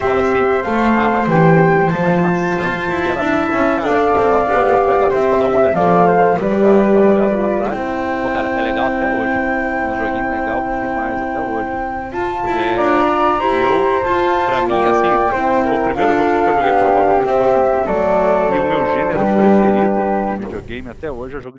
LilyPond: <<
  \new Staff \with { instrumentName = "flute" } { \time 4/4 \tempo 4 = 94 e''4 f''4 g''4 a''4~ | a''2 f''2 | e''4 f''4 d''2 | g''1~ |
g''2. a''4 | ais''2 a''4 g''4~ | g''4 f''2 e''4 | d''4 c''4 b'2 | }
  \new Staff \with { instrumentName = "flute" } { \time 4/4 c''1~ | c''4 e''4 d''2 | c''8 e''8 d''8 c''8 b'2 | c''1~ |
c''1 | d''4 c''2 d''4 | c''8 ais'8 a'4 g'2 | a'2 g'2 | }
  \new Staff \with { instrumentName = "horn" } { \time 4/4 g'4 a'4 g'4 f'4~ | f'4 e'4 a'4 g'4~ | g'4 a'4 g'4. f'8 | e'1~ |
e'2. f'4~ | f'4 g'4 f'2 | e'4 f'4 d'4 c'4 | a4 d'2. | }
  \new Staff \with { instrumentName = "double bass" } { \time 4/4 c'4 a4 e4 f4 | f'8 e'8 d'8 cis'8 d'8 c'8 b4 | c'4 f4 g2 | c'1~ |
c'2. f'8 e'8 | d'4 e'4 f'4 ais4 | c'4 d'4 b4 c'4 | fis2 g2 | }
>>